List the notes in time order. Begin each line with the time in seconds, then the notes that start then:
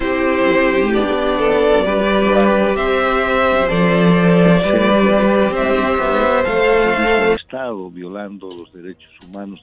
0.00 C4 E4 G4 C5
0.92 B3 D4 D5
1.38 A4
1.84 G3 G4 B4
2.75 C4 C5 E5
3.68 F3 A4 D5
4.62 G3 G4 B4
5.51 C4 C5 E5
5.97 B3
6.44 A3 A4 F5